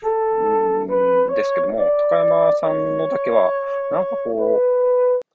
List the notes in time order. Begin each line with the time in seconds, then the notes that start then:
0.02 A4
0.88 B4
1.28 C#5
1.76 D5
2.62 C#5
4.37 B4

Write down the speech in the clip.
んですけども、高山さんのだけは、なんかこう、